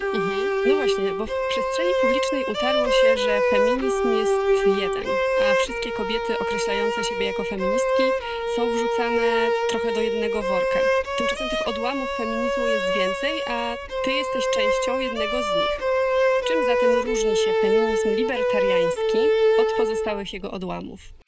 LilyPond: \new Staff \with { instrumentName = "violin" } { \time 4/4 \tempo 4 = 95 g'2 c''2 | d''8 c''8 b'4 g'2 | c''4 ais'2. | c''4 ais'2.~ |
ais'8 c''4 cis''8 dis''8 cis''4.~ | cis''2 c''2 | d''4 c''4 b'4 a'4~ | a'4 b'4 a'2 | }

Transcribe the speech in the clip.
Mhm. No właśnie, bo w przestrzeni publicznej utarło się, że feminizm jest jeden, a wszystkie kobiety określające siebie jako feministki są wrzucane trochę do jednego worka. Tymczasem tych odłamów feminizmu jest więcej, a ty jesteś częścią jednego z nich. Czym zatem różni się feminizm libertariański od pozostałych jego odłamów?